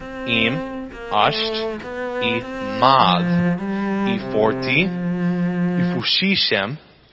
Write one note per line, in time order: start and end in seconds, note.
0.00 0.90 C4
0.92 1.20 A#3
1.20 1.80 A3
1.82 2.41 B3
2.41 2.99 C4
2.99 3.58 F3
3.58 4.18 G3
4.19 4.79 C3
4.82 6.00 F3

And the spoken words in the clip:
im asht i mad i forti i fushishem